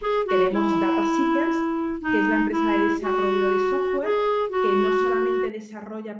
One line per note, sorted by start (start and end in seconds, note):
0.01 0.25 G#4
0.25 0.50 F#4
0.51 2.01 E4
2.01 2.50 D#4
2.50 3.00 E4
3.00 4.00 F#4
4.01 4.49 G#4
4.49 5.49 F#4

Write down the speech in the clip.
Tenemos Data Seekers, que es la empresa de desarrollo de software, que no solamente desarrolla